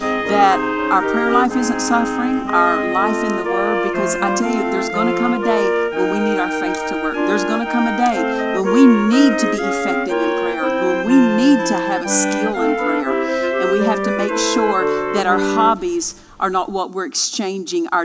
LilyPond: <<
  \new Staff \with { instrumentName = "trumpet" } { \time 4/4 \tempo 4 = 122 dis''4 c''4 ais'4 gis'4~ | gis'4 dis''2 d''4 | c''4 f''2 d''4 | g''2~ g''8 gis''4 g''8~ |
g''8 f''8 dis''8 cis''4 dis''4 f''8~ | f''8 g''2 a''4.~ | a''8 g''4 f''4 e''4. | d''4 c''2 b'4 | }
  \new Staff \with { instrumentName = "clarinet" } { \time 4/4 gis'2 g'4 dis'4~ | dis'4 gis'4 f'2~ | f'2 a'4 ais'4~ | ais'1~ |
ais'8 c''4 ais'4. gis'4~ | gis'8 cis''4 c''2~ c''8~ | c''8 b'4 a'4 g'8 c''4~ | c''8 b'4. a'4 g'4 | }
  \new Staff \with { instrumentName = "clarinet" } { \time 4/4 c'8 cis'8 dis'4. cis'8 c'4~ | c'2. ais4 | a8 ais8 c'4 f'2 | dis'2~ dis'8 f'4 dis'8~ |
dis'8 c'4 f'4 dis'4 cis'8 | c'8 f'4 e'4 f'4 e'8~ | e'8 d'4 c'8 d'8 e'8. f'16 g'8~ | g'8. f'16 e'4 fis'4 d'4 | }
  \new Staff \with { instrumentName = "bassoon" } { \time 4/4 gis,8 ais,8 c8 cis8 dis4 gis,4~ | gis,4 gis4 a4 ais4 | f8 g8 a4 f4 ais4 | dis4. dis'4 d'4 dis'8~ |
dis'8 a4 ais4 c'4 cis'8~ | cis'8 ais4 c'4 f4.~ | f8 g4 a8 b8 c'4. | g4 a4 d4 g4 | }
>>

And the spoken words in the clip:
that our prayer life isn't suffering, our life in the Word, because I tell you, there's going to come a day when we need our faith to work. There's going to come a day when we need to be effective in prayer, when we need to have a skill in prayer. And we have to make sure that our hobbies are not what we're exchanging our